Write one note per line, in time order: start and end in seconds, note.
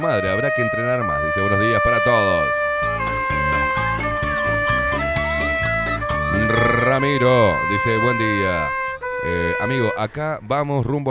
0.00 1.00 D#5
1.00 2.99 D5
2.99 3.99 C5
4.02 4.98 D5
4.98 5.98 E5
6.00 6.99 D5
6.99 8.99 C5
9.01 10.01 B4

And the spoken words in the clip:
madre, habrá que entrenar más. Dice, buenos días para todos. Ramiro, dice, buen día. Eh, amigo, acá vamos rumbo